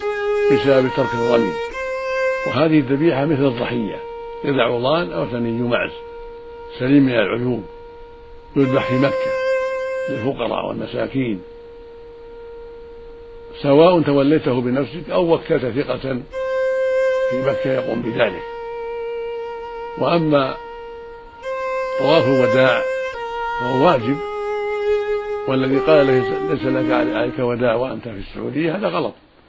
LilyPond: \new Staff \with { instrumentName = "violin" } { \time 4/4 \tempo 4 = 70 gis'4 ais'4 c''4 ais'4~ | ais'1~ | ais'2 c''2 | ais'1~ |
ais'2. c''4~ | c''4 ais'2.~ | ais'4 c''2 ais'4 | gis'2 g'4 dis'4 | }